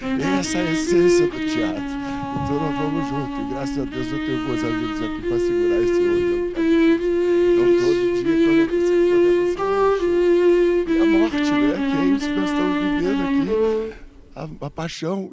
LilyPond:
\new Staff \with { instrumentName = "viola" } { \time 4/4 \tempo 4 = 138 c'8 cis'8 dis'4 f'4 dis'4 | cis'1~ | cis'4 dis'2. | f'2. e'4 |
f'2. e'4 | f'2 g'4 f'4~ | f'4 e'4 d'4 cis'4 | d'2 cis'4 a4 | }